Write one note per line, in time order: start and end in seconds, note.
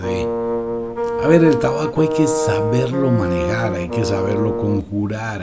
0.01 0.95 A#2
0.95 1.92 A#3
1.94 2.90 D#3
2.90 3.87 F3
3.87 4.81 A#2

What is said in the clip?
de... A ver, el tabaco hay que saberlo manejar, hay que saberlo conjurar,